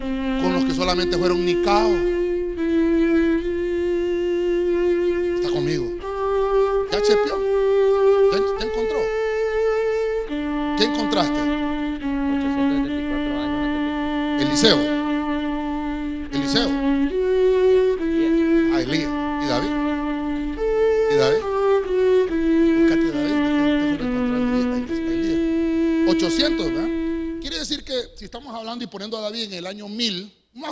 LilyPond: \new Staff \with { instrumentName = "viola" } { \time 4/4 \tempo 4 = 70 c'4 f'2 e'4 | f'2. g'4 | gis'8 g'4. a'2 | d'2 cis'4 d'4~ |
d'2. cis'4 | fis'4 e'4 d'2 | a'4 g'8 fis'8 e'4 d'4 | b4 e'2. | }